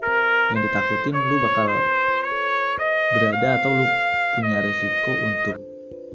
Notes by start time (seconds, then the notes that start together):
0.02 A#4
0.55 C5
1.12 C#5
1.67 C5
2.22 C#5
2.78 D#5
3.32 F5
4.42 D#5